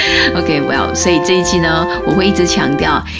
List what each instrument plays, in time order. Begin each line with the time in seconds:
0.00 tuba E4, trombone G4, horn C5, trumpet G5
0.99 trombone F4, tuba F4, trumpet A5
1.98 tuba E4, trombone G4, trumpet G5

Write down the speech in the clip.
OK，Well，所以这一期呢，我会一直强调，